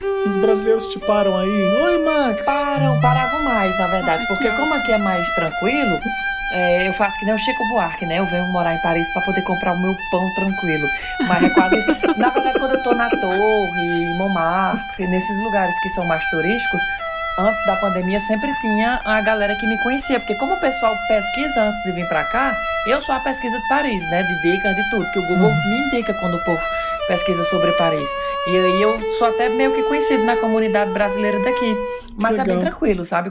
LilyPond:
\new Staff \with { instrumentName = "violin" } { \time 4/4 \tempo 4 = 60 g'4 d''2 e''4 | f''4 e''8 f''8 g''4 a''4 | g''2 a''8 g''8 fis''4 | g''2. a''4 |
g''4 e''4 a''4 g''4 | f''2 e''4 a''4 | g''4 f''4 e''4 d''4 | cis''4 a'2 b'4 | }